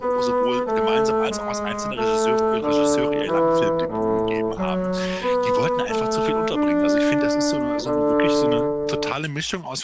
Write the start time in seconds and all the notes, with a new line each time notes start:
0.00 B3
0.66 A3
1.29 G#3
1.96 A3
2.61 D3
3.25 E3
3.88 A2
4.57 F#3
5.21 B3
5.88 A3
6.52 D4
7.83 D3